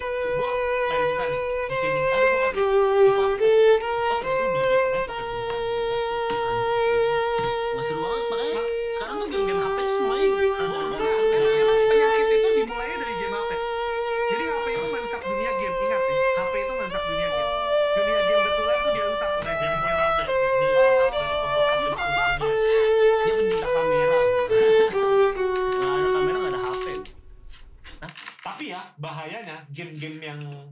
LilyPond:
\new Staff \with { instrumentName = "violin" } { \time 4/4 \tempo 4 = 71 b'2 c''4 g'4 | a'8 ais'8 c''4 ais'2~ | ais'2~ ais'8. gis'16 g'4~ | g'4 a'2 ais'4~ |
ais'2 c''2 | d''2. e''4 | c''4 d''4 f''8 a'4. | b'4 a'8 g'8 fis'2 | }